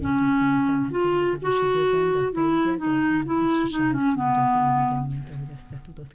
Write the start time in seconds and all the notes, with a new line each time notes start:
0.00 C#4
0.90 F4
1.42 F#4
2.32 E4
2.77 D#4
3.25 E4
3.70 D#4
3.92 C#4
4.15 B3